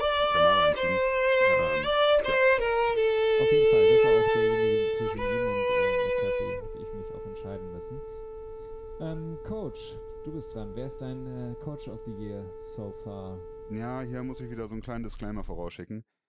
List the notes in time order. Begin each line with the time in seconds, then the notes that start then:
0.00 D5
0.75 C5
1.83 D5
2.25 C5
2.59 A#4
2.96 A4
5.17 B4
6.60 A4